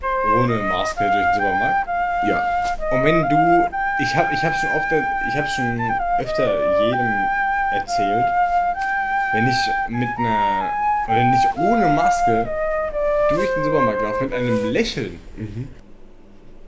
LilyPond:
\new Staff \with { instrumentName = "flute" } { \time 4/4 \tempo 4 = 130 c''4 dis''4 f''4 g''4 | f''2 dis''4 f''4 | g''1~ | g''8 a''16 g''16 f''8 dis''8 d''4 g''4~ |
g''4 f''2 g''4~ | g''4. gis''8 ais''4 gis''4 | g''4 f''2 dis''4 | d''4 c''2 b'4 | }